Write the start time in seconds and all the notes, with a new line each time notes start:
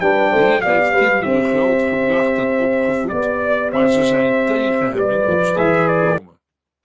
0.00 G3 D4 B4 G5
0.30 A3 C5
0.60 B3 G4 D5 F5
0.92 G3 B4
1.22 C4 C5 E5
3.08 B3 D5
3.71 C4 C5 E5
4.93 G3 B4 D5
5.27 F3
5.55 E3 G#4 E5
5.88 D5